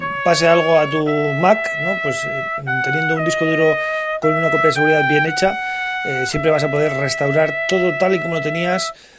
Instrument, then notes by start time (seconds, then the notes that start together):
trumpet
0.00 C#5
1.06 E5
2.66 F#5
3.16 D#5
4.22 E5
4.75 G5
5.27 F#5
6.32 E5